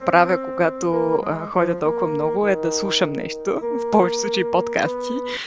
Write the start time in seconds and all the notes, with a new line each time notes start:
0.00 C4
0.90 A#3
1.20 G#3
1.54 F3
1.82 A#3
2.40 D#3
3.60 A#3
4.79 B3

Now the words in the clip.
правя, когато а, ходя толкова много, е да слушам нещо, в повече случаи подкасти,